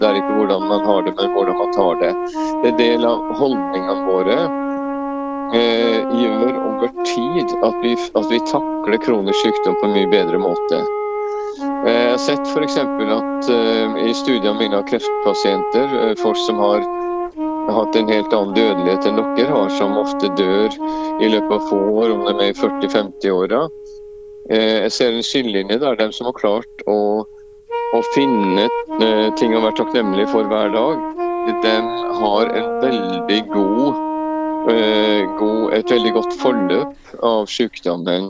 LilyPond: \new Staff \with { instrumentName = "saxophone" } { \time 4/4 \tempo 4 = 52 cis'8 dis'8 f'4 dis'4 cis'4~ | cis'4 c'4 f'4 dis'4 | gis'2 cis'2~ | cis'4 gis'4 f'4 dis'4 |
cis'2 dis'4 f'8 cis'8 | gis'1 | ais'4 dis'4 cis'8 dis'8 f'4 | ais4 dis'2 f'8 cis'8 | }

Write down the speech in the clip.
'det er ikke hvordan man har det, men hvordan man tar det'. Det er del av holdningene våre eh, gjør over tid at vi, at vi takler kronisk sykdom på en mye bedre måte. Eh, jeg har sett f.eks. at eh, i studiene mine av kreftpasienter, uh, folk som har hatt en helt annen dødelighet enn dere har, som ofte dør i løpet av få år, om de er i 40-50-åra. Uh, jeg ser en skillelinje der. De som har klart å, å finne ting å være takknemlig for hver dag, de har veldig god, god, et veldig godt forløp av sykdommen